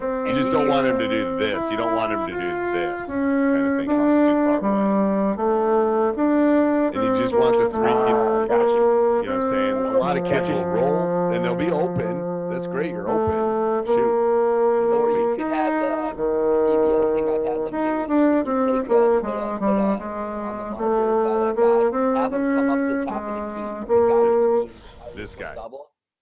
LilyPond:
\new Staff \with { instrumentName = "bassoon" } { \time 4/4 \tempo 4 = 78 c'2 e'4 f'4 | cis'4 d'4 g4 a4 | d'4 c'8 ais8 a4 ais4 | c'4 f2.~ |
f4 a4 ais2 | dis'4 dis2 dis'8 d'8 | c'8 ais8 gis8 g8 gis4 a4 | ais8 c'8 cis'4 gis4 ais4 | }